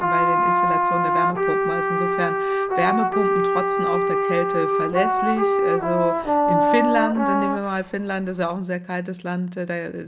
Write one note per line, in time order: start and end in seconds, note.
0.00 1.34 F4
1.36 2.69 G4
2.69 3.12 F#4
3.12 4.91 G4
4.94 5.36 F#4
5.36 5.81 G4
5.81 6.25 E4
6.25 7.14 D4
7.15 7.60 C#4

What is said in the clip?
bei den Installationen der Wärmepumpen. Also insofern Wärmepumpen trotzen auch der Kälte verlässlich. Also in Finnland, nehmen wir mal Finnland, ist ja auch ein sehr kaltes Land, da